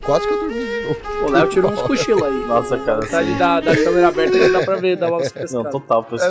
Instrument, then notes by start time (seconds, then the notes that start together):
viola
0.02 G#4
0.49 A#4
1.04 G#4
1.30 G4
1.55 G#4
3.09 C#4
3.61 D#4
3.87 F4
4.14 F#4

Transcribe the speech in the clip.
Quase que eu dormi de novo. O Léo tirou uns cochilos aí. Nossa, cara, Vontade sim. da, da câmera aberta que dá pra ver, dá umas Não, total, porque É é